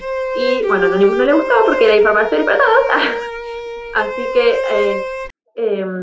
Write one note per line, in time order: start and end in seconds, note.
0.00 0.62 C5
0.62 1.29 G4
1.29 1.96 C5
1.98 3.96 A#4
3.96 5.29 C5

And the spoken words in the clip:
y bueno, Anonymous no le gustaba porque era información para todos. Así que eh, eh,